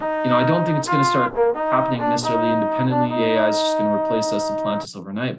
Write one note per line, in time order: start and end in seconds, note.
0.00 0.86 D#4
0.86 1.31 F4
1.35 1.54 A#3
1.54 1.98 D#4
1.99 2.21 D4
2.23 2.89 D#4
2.89 3.09 D4
3.09 4.85 D#4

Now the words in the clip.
you know, I don't think it's going to start happening necessarily independently. AI is just going to replace us, supplant us overnight.